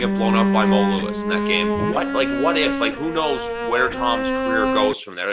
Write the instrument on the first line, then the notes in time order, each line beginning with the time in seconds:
cello
0.00 G3
1.01 G#3
1.95 C#4
2.93 A#3
3.93 C4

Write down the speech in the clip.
get blown up by Mo Lewis in that game? Yeah. What like what if like who knows where Tom's career goes from there?